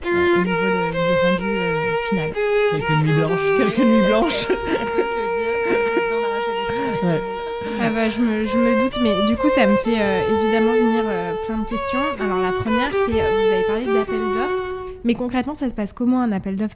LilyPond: \new Staff \with { instrumentName = "violin" } { \time 4/4 \tempo 4 = 128 f'4 ais'4 c''4 ais'4~ | ais'4 gis'4 ais'8 gis'8 g'4 | c''4 ais'2.~ | ais'1~ |
ais'2 c''4 d''4 | c''4 a'2.~ | a'4 cis''4 fis'4 b'8 g'8 | a'4. g'8 fis'2 | }